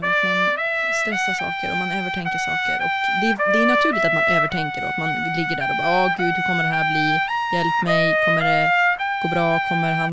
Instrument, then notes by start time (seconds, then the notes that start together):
trumpet
0.02 D5
0.57 E5
1.12 F#5
1.38 G5
2.24 F#5
2.80 G5
3.38 D5
3.92 E5
4.50 F#5
5.60 G5
6.18 F#5
6.72 G5
7.27 A#5
7.86 D#5
8.40 F5
8.98 G5